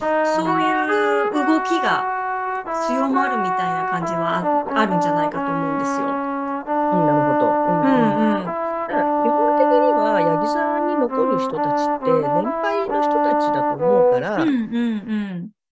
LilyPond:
\new Staff \with { instrumentName = "trombone" } { \time 4/4 \tempo 4 = 135 dis'4 fis'4 gis'4 fis'4~ | fis'2 e'4 fis'4~ | fis'4 e'4 d'8 cis'8 d'4 | cis'2. d'4~ |
d'2. e'4 | d'1~ | d'4 c'4 d'4 c'8 d'8 | e'4 d'2 b4 | }